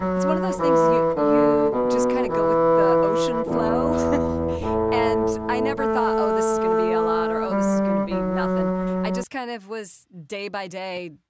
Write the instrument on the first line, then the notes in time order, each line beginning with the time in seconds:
bassoon
0.00 F#3
0.58 E3
1.15 D3
1.70 B2
2.28 E3
3.46 E2
4.60 A2
5.76 A3
7.48 G3
8.09 F#3